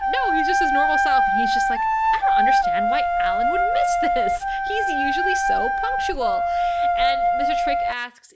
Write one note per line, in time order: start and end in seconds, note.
0.00 1.75 G5
1.75 2.19 A5
2.21 2.62 G5
2.62 4.39 F5
4.39 6.16 G5
6.18 7.93 F5